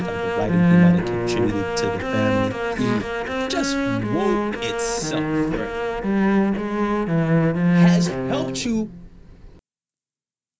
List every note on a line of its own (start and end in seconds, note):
0.00 0.48 A#3
0.48 0.98 F3
1.01 1.49 A#2
1.49 2.00 A#3
2.01 2.51 C4
2.51 2.76 A#3
2.77 3.00 G#3
3.00 3.26 A#3
3.27 3.50 C4
3.50 4.01 C#4
4.02 4.53 G#3
4.54 5.01 A#3
5.01 5.51 D#3
5.56 6.02 A#3
6.02 6.53 G3
6.57 7.07 G#3
7.07 7.54 E3
7.54 8.05 F3
8.09 8.59 C3